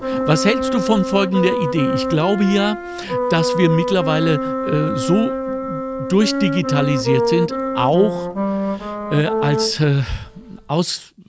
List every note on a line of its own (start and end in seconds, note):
0.00 1.31 C4
1.31 1.74 B3
1.74 2.17 C4
2.17 3.05 F4
3.07 3.95 B3
3.97 6.17 C4
6.17 6.62 C#4
6.62 7.03 C4
7.03 7.47 A#3
7.47 7.91 C4
7.91 8.34 F3
8.34 8.78 G3
8.78 9.22 G#3
9.24 9.68 A3